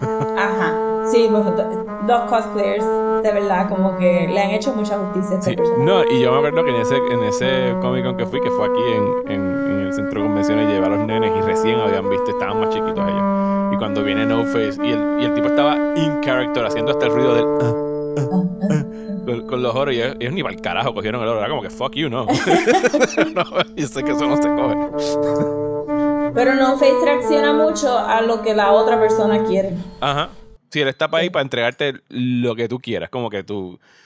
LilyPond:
\new Staff \with { instrumentName = "bassoon" } { \time 4/4 \tempo 4 = 65 a2 gis4 a8 gis8 | fis4 gis4 ais4 b4 | fis4 b4 cis'4 d'4 | a4 b8 a8 g4 cis'4 |
d'2 d2 | a1~ | a2 d'4 d4 | d'8 cis'8 b8 a8 gis4 a4 | }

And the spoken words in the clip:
Ajá. Sí, t- los cosplayers, de verdad, como que le han hecho mucha justicia a este Sí, personaje. No, y yo me acuerdo que en ese, en ese Comic Con que fui, que fue aquí en, en, en el centro de convenciones, llevé a los nenes y recién habían visto, estaban más chiquitos ellos. Y cuando viene No Face, y el, y el tipo estaba in character, haciendo hasta el ruido del ah. con, con los oros, y ellos, ellos ni para el carajo cogieron el oro, era como que fuck you, no. no yo sé que eso no se coge. Pero No Face reacciona mucho a lo que la otra persona quiere. Ajá. Sí, él está para ahí para entregarte lo que tú quieras, como que tú,